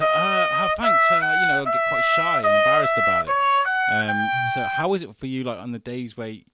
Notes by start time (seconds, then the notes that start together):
0.00 D#5
0.82 E5
1.21 F#5
1.65 E5
2.43 D#5
2.82 E5
3.26 C#5
3.64 F#5
4.07 G5